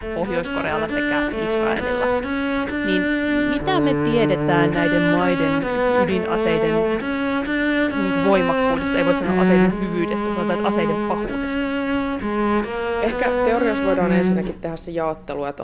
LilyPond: \new Staff \with { instrumentName = "cello" } { \time 4/4 \tempo 4 = 133 a8 b8 cis'8 a8 d'4 a4 | b4 cis'4 d'2 | d2~ d8 d'4 cis'8~ | cis'8 b4 a2 cis'8~ |
cis'8 d'4 cis'4 c'4 cis'8~ | cis'8 fis4 gis2~ gis8~ | gis4 cis'2 gis4 | ais4 b4 cis'4 fis4 | }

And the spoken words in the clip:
Pohjois-Korealla sekä Israelilla. Niin mitä me tiedetään näiden maiden ydinaseiden niin voimakkuudesta, ei voi sanoa aseiden hyvyydestä, sanotaan, että aseiden pahuudesta? Ehkä teoriassa voidaan ensinnäkin tehdä se jaottelu, että